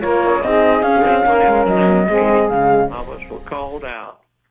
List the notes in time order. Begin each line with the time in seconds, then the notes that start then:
0.00 A#3 F4 A#4 C#5
0.42 C4 D#4 G#4 D#5
0.82 C#4 F5
1.04 C4
1.25 A#3 A#4
1.46 G#3
1.66 F#3 D#5
2.07 G#3 C4 G#4
2.49 C#3 G#3 F5